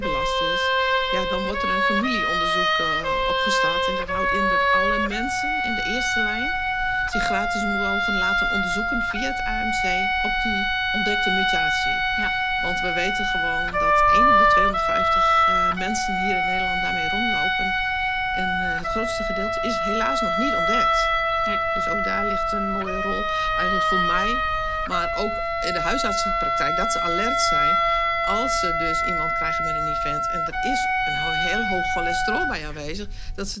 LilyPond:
\new Staff \with { instrumentName = "oboe" } { \time 4/4 \tempo 4 = 59 c''4. cis''8 dis''4 c''4 | cis''4 fis''2 f''4~ | f''4 fis''2.~ | fis''4. d''4 e''4 fis''8~ |
fis''2~ fis''8 e''4.~ | e''2~ e''8 dis''4.~ | dis''8 e''2.~ e''8~ | e''2 fis''2 | }